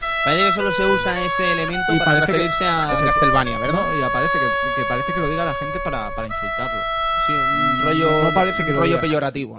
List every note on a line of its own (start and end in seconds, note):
0.01 0.58 E5
0.58 1.14 B4
1.14 1.71 C#5
1.72 2.29 F#5
2.29 2.86 E5
2.88 3.43 D5
3.43 6.29 C#5
6.29 9.14 E5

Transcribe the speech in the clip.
Parece que solo se usa ese elemento Y para que- referirse a Castlevania, ¿verdad? No, y aparece que, que parece que lo diga la gente para, para insultarlo. Sí, un Mm, rollo, no- no parece que un rollo peyorativo, ¿no?